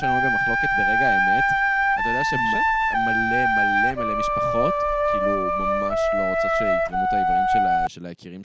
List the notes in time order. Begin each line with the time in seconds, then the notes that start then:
0.00 G5
1.96 A5
2.93 G5
3.96 D5
5.90 E5
6.90 F#5